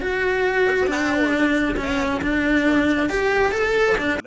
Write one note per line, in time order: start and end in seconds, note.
0.00 0.86 F#4
0.86 1.75 D4
1.76 2.20 C#4
2.21 3.09 D4
3.09 3.52 G4
3.52 3.96 A4
3.97 4.19 D4